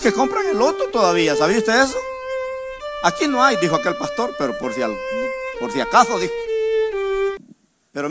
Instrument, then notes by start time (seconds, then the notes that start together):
violin
0.01 G4
0.92 A4
1.88 C5
2.79 D5
4.62 C5
5.54 A#4
6.46 A4
6.92 G4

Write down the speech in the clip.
que compran el loto todavía, ¿sabía usted eso? Aquí no hay, dijo aquel pastor, pero por si, por si acaso dijo. Pero